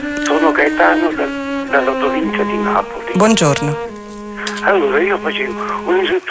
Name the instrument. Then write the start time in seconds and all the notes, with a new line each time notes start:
cello
0.00 D4
0.56 D#4
1.14 C#4
1.67 C4
2.23 G#3
2.78 A#3
3.88 G#3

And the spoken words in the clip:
sono Gaetano da, dalla provincia di Napoli. Buongiorno. Allora, io facevo una